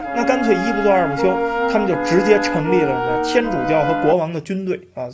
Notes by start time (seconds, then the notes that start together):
0.00 C#3 G#4 F5
0.06 C#4
1.16 A#3 A#4
1.55 C4
1.89 B3 D4 G#4
2.62 A#3 A#4 F#5
3.03 D#4
3.42 G#3 B4 F5
3.77 D4